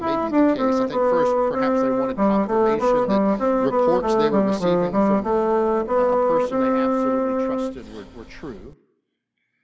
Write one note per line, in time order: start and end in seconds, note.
0.00 0.30 E4
0.30 0.57 D4
0.57 0.88 C4
0.91 1.52 B3
1.52 2.14 C4
2.16 2.47 G3
2.47 2.78 A3
2.78 3.06 B3
3.06 3.37 G3
3.39 3.69 C4
3.69 4.00 B3
4.01 4.31 A3
4.31 4.59 G3
4.59 4.90 F3
4.91 5.22 G3
5.23 5.85 A3
5.86 6.48 B3
6.49 7.73 C4